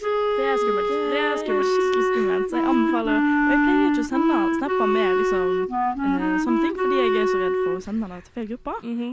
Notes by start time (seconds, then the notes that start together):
0.00 G#4
1.45 F#4
2.49 E4
3.02 D4
4.09 E4
4.65 F#4
5.68 B3
5.94 C#4
6.18 D#4
6.44 E4
6.75 F#4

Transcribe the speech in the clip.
Det er skummelt. Det er skummelt. skikkelig skummelt. Så jeg anbefaler Og jeg pleier ikke å sende snapper med liksom eh, sånne ting, fordi jeg er så redd for å sende det til feil gruppe. -hmm.